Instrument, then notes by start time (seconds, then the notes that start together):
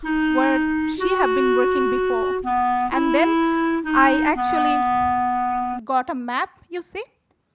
clarinet
0.03 D#4
0.98 F#4
2.43 B3
2.92 E4
3.83 D#4
4.35 B3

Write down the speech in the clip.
where she have been working before. And then I actually got a map, you see.